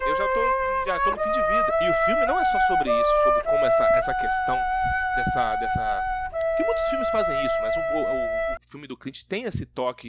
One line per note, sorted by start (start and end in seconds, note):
0.00 0.85 C5
0.85 1.14 C#5
1.16 1.70 D#5
1.70 2.26 E5
2.26 2.84 F#5
2.85 3.43 D5
3.45 4.01 E5
4.01 6.30 F#5
6.32 8.57 E5